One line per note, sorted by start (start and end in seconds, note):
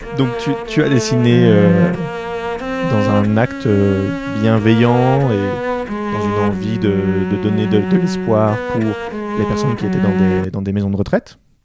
0.03 0.66 A#3
0.66 1.30 A3
1.30 1.94 F3
1.94 2.59 A#3
2.59 3.25 C4
3.25 4.55 C#4
4.58 5.21 A#3
5.21 5.86 B3
5.88 6.51 G#3
6.51 8.47 F#3
8.48 8.81 B3
8.82 9.11 A#3
9.11 9.76 G#3
9.79 10.44 F#3